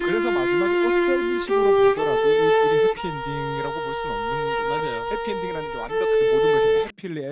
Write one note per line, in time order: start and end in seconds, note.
0.00 1.47 F4
1.48 1.97 G4
1.97 2.95 A4
2.95 5.88 A#4
5.88 6.86 A4